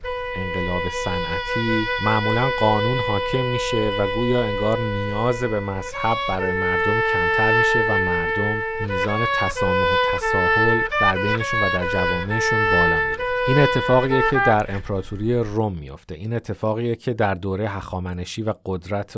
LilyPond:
\new Staff \with { instrumentName = "oboe" } { \time 4/4 \tempo 4 = 132 b'1~ | b'1~ | b'1~ | b'4 cis''4 a'2~ |
a'2.~ a'8 b'8 | cis''4 b'4. a'4. | d''8 b'8 cis''4 b'4 a'4~ | a'4 b'2 a'8 g'8 | }